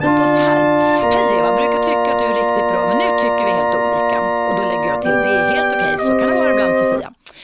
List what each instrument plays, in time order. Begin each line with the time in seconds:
0.00 tuba D4, trombone F4, horn D5, trumpet A5
1.00 tuba A#3, trumpet A#5
5.02 tuba B3, trombone G4, trumpet G5
5.98 tuba C4, trumpet D#5
6.04 horn C5